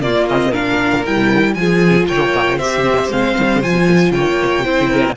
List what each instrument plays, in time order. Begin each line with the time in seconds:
0.00 cello A#3, viola A#3, violin F4 D5
0.29 viola C4, violin D#5
0.51 cello A#2, viola D4, violin A#4 F5
1.05 cello G3, viola E4, violin G5
1.54 cello F3, viola F4, violin G#4 G#5
2.06 cello A#3, violin C#5 G5
2.57 cello C4, viola G4, violin C5 E5
3.08 cello G#3, viola C4, violin F5
3.37 cello G3
3.62 cello F3, viola F4, violin G#5
4.11 cello A#3, violin C#5 G5
4.64 cello C4, viola E4, violin C5
4.90 violin A#4